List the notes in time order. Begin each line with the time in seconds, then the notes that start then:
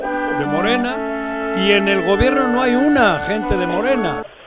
0.00 B3 D4 G4 G5
0.42 G3 D5 F#5
0.84 A3 C#4 A4 E5
2.10 D3 D4 F#5
2.95 D4
3.41 B3 B4
3.83 A3 C#5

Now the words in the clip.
de Morena y en el gobierno no hay una gente de Morena.